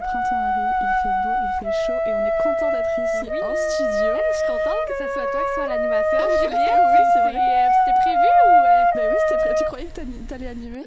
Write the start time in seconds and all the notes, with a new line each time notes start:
0.00 F#5
1.63 E5
3.26 D#5
4.87 C#5
5.67 D#5
6.49 F5
7.31 F#5
8.12 F5
8.91 D#5